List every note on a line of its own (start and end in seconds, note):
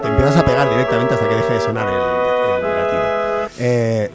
0.00 0.43 C#4
0.00 0.86 G#4
0.00 1.74 C#5
0.00 1.74 E5
0.43 0.86 B3
0.86 1.73 A#3
0.86 1.73 G4
1.73 2.61 B3
1.73 2.60 F#4
1.73 3.48 B4
1.73 2.61 D#5
2.61 3.48 G#3
2.61 3.48 G#4
2.61 3.48 E5